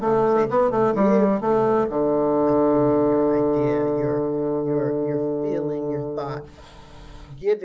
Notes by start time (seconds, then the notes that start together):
0.00 A3
0.49 B3
0.70 A3
0.95 G3
1.40 A3
1.89 D3